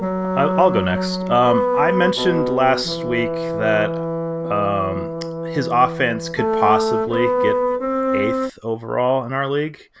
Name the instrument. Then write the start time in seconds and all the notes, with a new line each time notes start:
bassoon
0.00 F#3
1.42 B3
2.15 B2
2.84 E3
6.36 A3
7.09 B3
7.79 C4